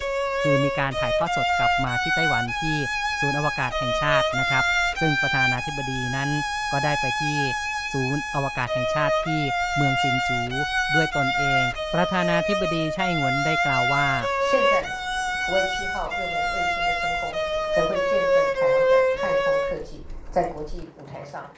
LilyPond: \new Staff \with { instrumentName = "violin" } { \time 4/4 \tempo 4 = 97 cis''4. dis''8 f''4 fis''4 | gis''2 dis''4 f''4 | g''4 gis''2.~ | gis''2 dis''4 f''4~ |
f''4 fis''4 f''4 dis''4~ | dis''4 f''2 cis''4 | fis''2 f''2 | dis''4 cis''4 c''4 cis''4 | }